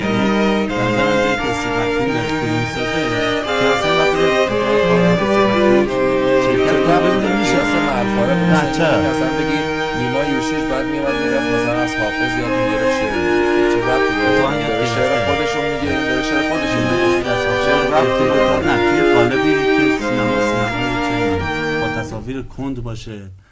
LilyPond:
<<
  \new Staff \with { instrumentName = "violin" } { \time 4/4 \tempo 4 = 87 dis''4 f''2 g''4~ | g''4 f''8 g''8 dis''8 d''4.~ | d''8 c''4 dis''4 f''4 g''8~ | g''1 |
gis''4 g''4 gis''2 | g''4 f''2 g''4 | gis''4 g''4 dis''4 f''4 | g''4 f''2 g''4 | }
  \new Staff \with { instrumentName = "violin" } { \time 4/4 ais'4 c''4 ais'2 | dis''4 d''4 c''4. b'8~ | b'8 g'2 ais'4.~ | ais'1~ |
ais'2 c''4 ais'4~ | ais'8 c''8 d''2 dis''4~ | dis''4 d''4 c''4 ais'8 gis'8 | g'4 c''4 ais'2 | }
  \new Staff \with { instrumentName = "viola" } { \time 4/4 dis'2 d'4 dis'4 | ais'4 gis'8 g'4 gis'4 g'8 | f'8 dis'2 d'4 dis'8~ | dis'1 |
ais4 dis'2 f'4 | g'8 gis'8 ais'2. | dis'8 f'8 g'2 f'4 | dis'2 d'4 ais4 | }
  \new Staff \with { instrumentName = "cello" } { \time 4/4 g4 gis4 ais4 dis4 | dis'8 d'8 c'8 b8 c'8 gis8 f8 g8~ | g8 c4 c'4 ais8 gis8 g8 | f8 dis2 dis'4. |
d'4 dis'4 c'4 d'4 | dis'4 ais2 dis'4 | c'4 b4 c'4 d'4 | dis'4 gis4 ais4 dis4 | }
>>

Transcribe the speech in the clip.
یعنی به نظر من جایی که استیو مکوین داره فیلم می‌سازه که کیارستمی باید بره اتفاقا کارگاه استیو مکوینش شرکت کنه ببینه میشه. قیاس مع فارقه مثلا این که مثلا بگی نیما یوشیج بعد میومد می‌رفت مثلا از حافظ یاد می‌گرفت شعر میگو خب چه ربطی داره؟ این داره شعر خودشو میگه این داره شعر خودشو نیما یوشیج از حافظ یاد گرفته نه توی قالبی که سینما سینمای چه می‌دونم با تصاویر کند باشه